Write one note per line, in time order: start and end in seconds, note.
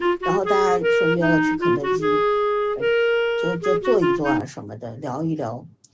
0.00 0.17 F4
0.20 0.40 F#4
0.43 0.81 G#4
0.81 1.19 A#4
1.19 1.58 D#4
1.58 1.78 F4
1.81 1.99 F#4
1.99 2.79 G#4
2.79 3.59 A#4
3.61 3.81 G#4
3.81 3.99 F#4
3.99 4.19 F4
4.21 4.41 D#4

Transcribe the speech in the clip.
然后大家说约了去肯德基，呃，就就坐一坐啊什么的，聊一聊